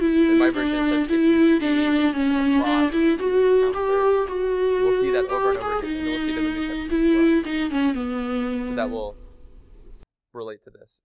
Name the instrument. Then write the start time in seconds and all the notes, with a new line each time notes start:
viola
0.00 E4
0.54 D4
1.09 E4
1.60 D4
2.13 C#4
2.64 D4
2.92 E4
3.19 F#4
3.73 G4
4.27 F#4
5.29 G4
5.61 G#4
5.82 D#4
6.90 E4
7.45 D#4
7.70 C#4
7.94 B3